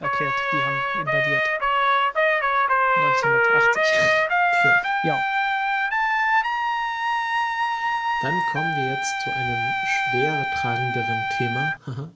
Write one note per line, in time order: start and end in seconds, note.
0.02 1.06 C#5
1.06 1.59 D#5
1.60 2.13 C#5
2.15 2.41 D#5
2.41 2.68 C#5
2.69 3.22 C5
3.22 3.75 A#4
3.75 4.28 D#5
4.29 4.83 F5
4.83 5.90 G5
5.90 6.43 A5
6.43 8.55 A#5
8.55 11.76 G5